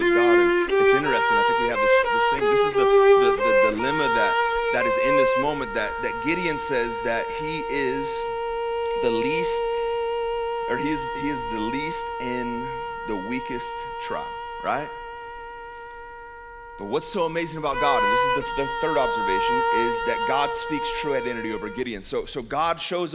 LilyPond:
\new Staff \with { instrumentName = "violin" } { \time 4/4 \tempo 4 = 88 f'4 g'8 ais'4 c''8 ais'8 gis'8 | g'4 c''8 ais'4. c''4 | ais'1~ | ais'1~ |
ais'1~ | ais'1~ | ais'2 b'4 ais'4~ | ais'1 | }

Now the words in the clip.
of God. And it's interesting. I think we have this, this thing. This is the, the, the dilemma that, that is in this moment that, that Gideon says that he is the least or he is, he is the least in the weakest tribe, right? But what's so amazing about God, and this is the, the, third observation, is that God speaks true identity over Gideon. So, so God shows